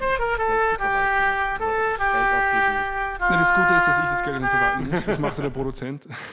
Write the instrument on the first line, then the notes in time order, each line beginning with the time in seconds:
oboe
0.00 C5
0.19 A#4
0.38 A4
0.79 G4
1.59 A4
1.98 G4
3.18 F4
4.41 G4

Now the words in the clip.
Geld zu verwalten hast oder, oder Geld ausgeben musst. Ne, das Gute ist, dass ich das Geld nicht verwalten muss. Das macht ja der Produzent.